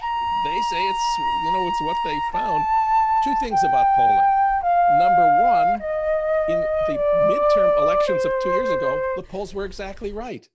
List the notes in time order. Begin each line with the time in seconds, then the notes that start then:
0.00 A#5
2.32 A5
3.50 G5
4.62 F5
5.79 D#5
6.94 D5
8.06 C5